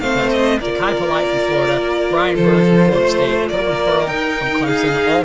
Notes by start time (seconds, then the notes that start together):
0.00 A3 C4 C5 F5
0.30 D#5
0.59 A#3 F4 A#4 D5
2.33 F3 A4 C5
2.90 A3 C5
3.48 A#3 A#4 D5
4.06 D#4 G5
4.65 G#4 F5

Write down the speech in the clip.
because Jachai Polite from Florida, Brian Burns from Florida State, Clelin Ferrell from Clemson, all